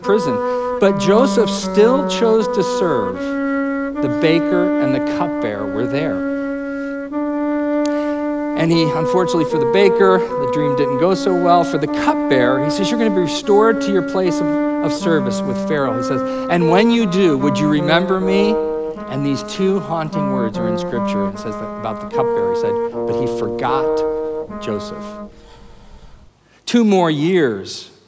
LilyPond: \new Staff \with { instrumentName = "bassoon" } { \time 4/4 \tempo 4 = 76 b4 g4 fis4 b4 | cis'4 d'2 cis'4~ | cis'4 d'2 b4 | ais4 b4 cis'4 d'4~ |
d'4 cis'4 d'4 g4 | c'4 ais8 gis8 g8 f8 dis4 | gis4. g8 f8 g8 gis4 | ais4 ais,4 dis4 gis4 | }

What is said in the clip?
prison. But Joseph still chose to serve. The baker and the cupbearer were there. And he, unfortunately for the baker, the dream didn't go so well. For the cupbearer, he says, You're going to be restored to your place of, of service with Pharaoh. He says, And when you do, would you remember me? And these two haunting words are in scripture. And it says about the cupbearer. He said, But he forgot Joseph. Two more years,